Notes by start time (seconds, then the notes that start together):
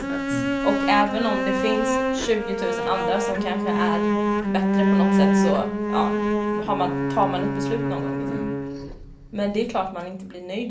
0.00 C#4
1.07 C4
2.23 A#3
3.36 G#3
4.43 G3
5.56 G#3
6.65 C#3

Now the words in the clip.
Att, Mm. Och även om det finns 20 000 andra som kanske är bättre på något sätt så ja, har man, tar man ett beslut någon gång. Liksom. Mm. Men det är klart man inte blir nöjd.